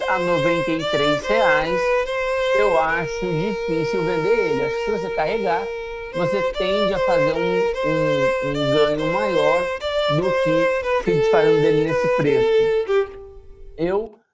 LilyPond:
\new Staff \with { instrumentName = "violin" } { \time 4/4 \tempo 4 = 147 c''2 d''4 c''4 | b'4 c''2 ais'4~ | ais'1~ | ais'2. c''4 |
d''4 c''4 ais'4 c''4~ | c''4 d''4 c''2 | d''4 c''4. b'8 a'4~ | a'4 b'4 a'4. g'8 | }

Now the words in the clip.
a R$ 93,00 eu acho difícil vender ele. Acho que se você carregar, você tende a fazer um, um, um ganho maior do que se desfazendo dele nesse preço. Eu